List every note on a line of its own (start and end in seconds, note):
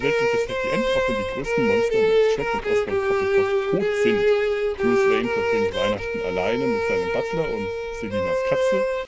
0.00 0.47 A#4
0.47 1.42 C5
1.44 1.90 A#4
1.90 2.37 A4
2.38 2.62 A#4
2.63 2.87 G#4
2.89 3.79 G4
3.79 4.75 G#4
4.78 5.23 G4
5.23 5.71 A#4
5.72 5.96 C5
5.97 8.10 A#4
8.10 9.05 C5